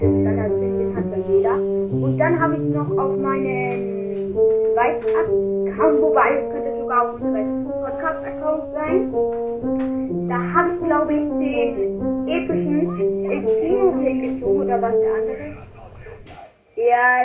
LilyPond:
\new Staff \with { instrumentName = "tuba" } { \time 4/4 \tempo 4 = 125 g,4 g4 fis4 g4 | c4 d4 g2~ | g4 a4 ais8 a8 g4 | a4 ais2 c'4 |
cis'2~ cis'8 c'8 ais4 | c'4 f4 f'8 e'8 d'8 c'8 | ais8 g8 c'4 f4 g4 | a8 b8 c'4 g4 a4 | }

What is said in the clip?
den Standard Pin, den hat ja jeder. Und dann habe ich noch auf meinem Weiß-Account, wobei es könnte sogar auf unserem Podcast-Account sein. Da habe ich, glaube ich, den epischen Primo hingezogen oder was der andere? Ja,